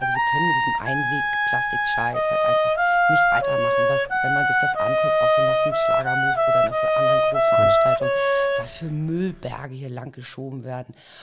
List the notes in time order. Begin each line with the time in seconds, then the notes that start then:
0.00 G5
0.15 A#5
0.84 G#5
2.13 D#5
2.76 F5
3.41 C#5
4.09 F#5
4.74 D#5
5.70 E5
6.04 F#5
6.36 E5
6.70 D#5
7.33 E5
7.99 C#5